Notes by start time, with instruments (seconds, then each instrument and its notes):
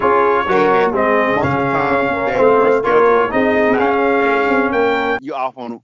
0.00 tuba C#4, trombone F4, horn G#4, trumpet C#5
0.46 tuba F#3, trombone F#4, horn A#4
0.92 tuba G#3, trombone C4, horn G#4, trumpet D#5
1.39 tuba C#3, trombone C#4, trumpet F5
1.88 tuba C#4
2.12 horn A#4
2.33 tuba A3, trombone C4, horn C5
2.83 tuba A#3, trombone F4, horn A#4, trumpet C#5
3.30 tuba C4, trombone D#4, horn G#4, trumpet D#5
3.78 trombone C#4, tuba C#4, trumpet F5
4.49 tuba C4
4.72 tuba A#3, horn A#4, trumpet G5